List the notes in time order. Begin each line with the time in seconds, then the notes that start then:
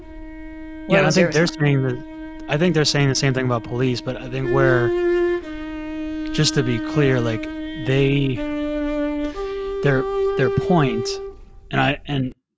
0.00 D#4
4.43 F4
5.41 D#4
8.35 D4
9.34 G4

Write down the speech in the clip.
What yeah i think they're saying that i think they're saying the same thing about police but i think where just to be clear like they their their point and i and